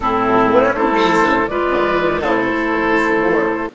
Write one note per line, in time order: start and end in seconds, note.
0.00 0.73 A2
0.00 0.75 C4
0.00 0.76 E4
0.00 0.71 A4
0.73 1.47 A3
0.73 1.49 E4
0.73 1.50 A4
0.73 1.47 C5
1.47 2.22 G#3
1.47 2.23 F4
1.47 2.20 B4
1.47 2.21 D5
2.20 3.69 A3
2.20 3.69 E4
2.20 3.68 A4
2.20 3.69 C5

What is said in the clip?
But for whatever reason, I'm not going to go there now, you'll hopefully see more,